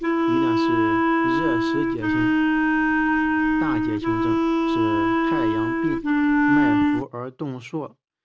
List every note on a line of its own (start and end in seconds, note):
0.00 1.99 E4
1.99 3.99 D#4
4.00 6.00 E4
6.01 7.01 D4